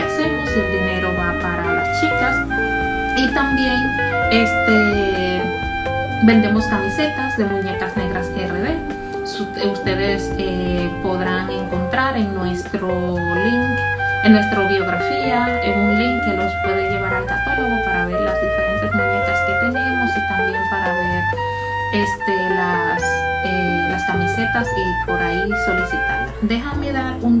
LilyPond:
\new Staff \with { instrumentName = "trumpet" } { \time 4/4 \tempo 4 = 73 dis''2 f''4 g''4 | gis''4 f''4 g''2 | gis''4 g''2.~ | g''1 |
gis''4 g''4 f''2~ | f''4 g''4 dis''4 f''4 | g''4 a''4 ais''4 a''4 | g''2 a''8 g''8 f''8 g''8 | }